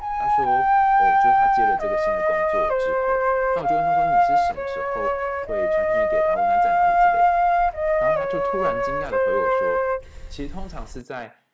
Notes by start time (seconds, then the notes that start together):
0.00 G#5
0.45 G5
1.79 D#5
2.69 C5
3.62 F5
4.55 C#5
5.46 D#5
6.35 F5
7.73 D#5
8.16 C#5
9.10 C5